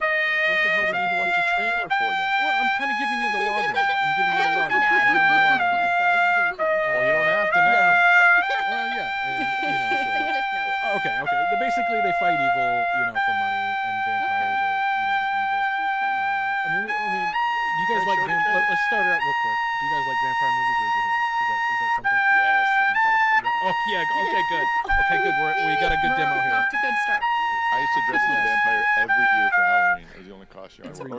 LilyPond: \new Staff \with { instrumentName = "trumpet" } { \time 4/4 \tempo 4 = 64 dis''4 f''4 g''4 gis''4 | g''4 gis''8 g''8 f''4 dis''4 | f''4 g''2. | f''2 g''2~ |
g''2 gis''8 ais''4 gis''8~ | gis''8 ais''2. g''8~ | g''8 a''8 ais''4. g''4.~ | g''8 gis''8 ais''4 gis''4 g''8 f''8 | }